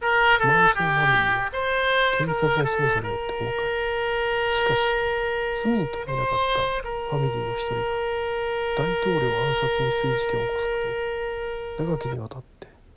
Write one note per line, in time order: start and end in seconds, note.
0.01 0.39 A#4
0.39 0.74 A4
0.74 1.50 G4
1.52 2.27 C5
2.27 2.63 A#4
2.63 3.01 A4
3.03 6.07 A#4
6.07 6.83 C5
6.84 12.15 A#4